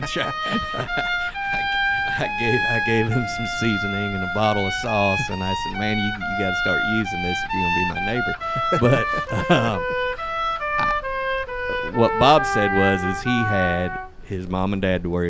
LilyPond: \new Staff \with { instrumentName = "oboe" } { \time 4/4 \tempo 4 = 136 dis''2 f''4 g''4~ | g''4 gis''2 f''4~ | f''2 fis''4 gis''4 | ais''4 fis''4 f''2 |
g''4 a''4 g''8 f''8 e''4 | d''4 c''4 b'4 e''4 | d''4 c''4 b'4 a'4 | g'2 fis'2 | }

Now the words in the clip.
tried, I, I gave I gave him some seasoning and a bottle of sauce, and I said, "Man, you you got to start using this if you're gonna be my neighbor." But um, I, what Bob said was, is he had his mom and dad to worry